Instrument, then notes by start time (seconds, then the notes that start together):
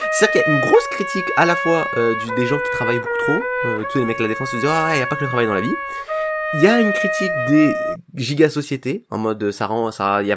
trumpet
0.00 D#5
0.74 C#5
2.28 B4
3.05 A#4
3.40 B4
3.82 C#5
6.07 D#5